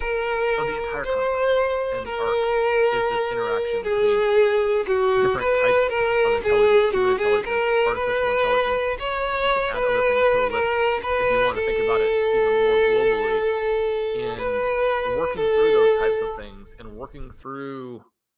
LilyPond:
\new Staff \with { instrumentName = "violin" } { \time 4/4 \tempo 4 = 117 ais'2 c''2 | ais'2.~ ais'8 gis'8~ | gis'4. fis'4 b'4 ais'8~ | ais'8 gis'4 fis'8 gis'8 ais'4 b'8~ |
b'4. cis''4. b'4~ | b'8 ais'4 b'4 a'4.~ | a'1 | b'2 a'2 | }